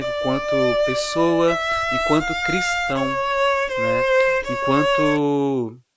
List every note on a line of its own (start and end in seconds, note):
0.00 1.47 D5
1.47 2.20 E5
2.20 2.94 F5
2.96 3.68 C#5
3.68 4.42 C5
4.44 5.18 C#5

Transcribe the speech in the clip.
Enquanto pessoa, enquanto cristão, né? Enquanto